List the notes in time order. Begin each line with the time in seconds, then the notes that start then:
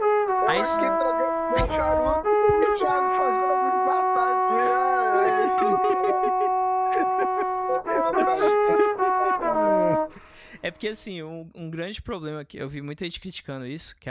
0.00 G#4
0.27 F#4
0.56 E4
1.69 D#4
2.24 G#4
2.79 F#4
7.86 E4
8.13 F#4
8.39 G#4
8.98 F#4
9.41 E4
9.53 D#4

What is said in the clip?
Eu Aí, aqui tragando meu charuto e o Michel fazendo me matar aqui. É porque, assim, um, um grande problema que eu vi muita gente criticando isso, que